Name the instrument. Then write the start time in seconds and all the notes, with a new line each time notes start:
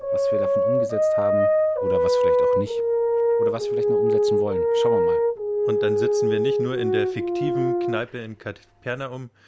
horn
0.00 C#5
0.90 D#5
1.76 B4
2.67 A#4
3.57 G#4
4.46 A#4
5.36 G#4
6.70 F#4
7.13 F4